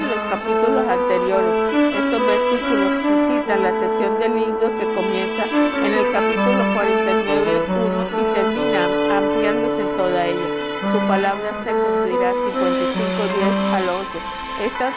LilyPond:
\new Staff \with { instrumentName = "bassoon" } { \time 4/4 \tempo 4 = 139 gis4 a4 b4 a4 | d'8 cis'8 b4 cis'4 d'4 | a1~ | a8. d'8 cis'8 b8 a8 g4 a16~ |
a8. d8 e8 fis4 a4 d16~ | d1~ | d4 g4 gis4 a4 | b4 c'4 fis4 g4 | }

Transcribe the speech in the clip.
en los capítulos anteriores. Estos versículos citan la sesión del libro que comienza en el capítulo 49.1 y termina ampliándose en toda ella. Su palabra se cumplirá 55.10 al 11. Es tan